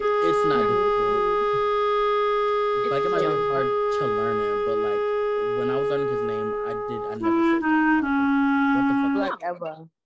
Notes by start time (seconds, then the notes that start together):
0.00 G#4
7.20 E4
7.60 D#4
8.01 C#4